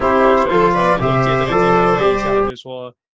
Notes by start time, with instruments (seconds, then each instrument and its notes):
0.00 tuba C4, trombone E4, viola G4, flute C5
0.48 tuba F3, trombone F4, viola A4
0.74 viola B4, flute D5
0.99 tuba C3, trombone G4, viola C5, flute E5
1.46 tuba F3, trombone A4, flute D5
1.98 tuba G3, trombone G4